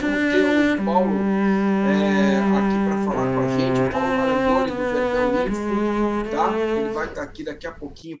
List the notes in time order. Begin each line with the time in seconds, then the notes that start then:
0.00 D4
0.78 G3
3.13 C3
3.91 C4
4.68 B3
5.49 G#3
6.24 A3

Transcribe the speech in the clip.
vamos ter o Paulo é, aqui para falar com a gente, o Paulo Marangoni, do Verdão Info, tá? Ele vai estar aqui daqui a pouquinho